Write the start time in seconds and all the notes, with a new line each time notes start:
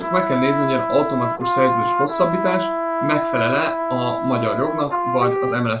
0.00 E4
1.40 F4
2.08 E4
4.91 F4
5.20 G4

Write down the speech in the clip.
akkor meg kell nézni, hogy egy automatikus szerződés hosszabbítás megfelele a magyar jognak, vagy az MLS